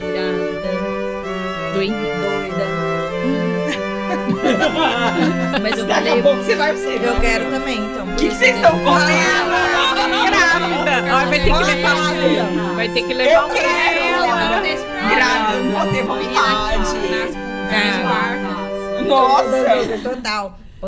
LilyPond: <<
  \new Staff \with { instrumentName = "violin" } { \time 4/4 \tempo 4 = 97 d''2 e''4 f''4 | e''4 d''2 e''8 f''16 g''16 | f''8 e''8 d''2 e''4~ | e''4 f''4 gis''4 g''4~ |
g''8 f''4. a''2~ | a''1 | g''4 ais''4 a''2 | g''2 d''4 e''4 | }
  \new Staff \with { instrumentName = "violin" } { \time 4/4 a'4 b'4 cis''4 d''4 | c''2 b'4 c''4~ | c''4 g'2.~ | g'4 gis'8 ais'8 c''4 cis''4 |
c''1~ | c''2. d''4~ | d''8 dis''8 d''4 dis''4 d''8 c''8 | b'2. c''4 | }
  \new Staff \with { instrumentName = "viola" } { \time 4/4 fis'4 g'2 a'4 | g'4 a'4 g'4. e'8 | c'4 b2 c'4~ | c'2 f'2 |
e'4 f'2.~ | f'1 | d'4 g'2 fis'4 | d'2 g'2 | }
  \new Staff \with { instrumentName = "cello" } { \time 4/4 d'4 g4 fis8 e8 d4 | e4 f4 g4 c4 | f4 g2 c'4~ | c'4 gis8 g8 f4 ais4 |
c'4 f2.~ | f4 f'4. e'8 d'8 c'8 | ais8 a8 g4 c'4 d'4 | g2. c'4 | }
>>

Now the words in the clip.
grávida, Do Henrique. doida. Mas eu Daqui falei, a pouco você vai ser. eu vai. quero também, então. O que que vocês estão comendo? Grávida. Ó, vai ter que levar Grávida. um... Vai ter que levar um quero. Desse pra Grávida, não pode ter vontade. nasce com Eu carne de quero barca. Tássia. Nossa! Total. Ô,